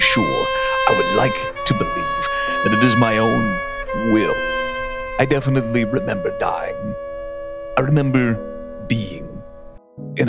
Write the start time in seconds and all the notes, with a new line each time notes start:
0.00 C5
1.55 C#5
3.87 C5
5.39 C#5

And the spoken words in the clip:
sure. I would like to believe that it is my own will. I definitely remember dying. I remember being in